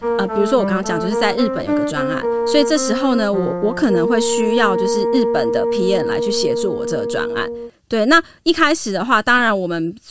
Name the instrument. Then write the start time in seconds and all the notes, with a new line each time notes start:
bassoon
0.01 A#3
0.27 A3
0.56 G3
0.82 A3
1.09 A#3
1.36 C4
1.65 D4
1.94 C4
2.20 A#3
2.73 C4
3.31 F3
3.86 A#3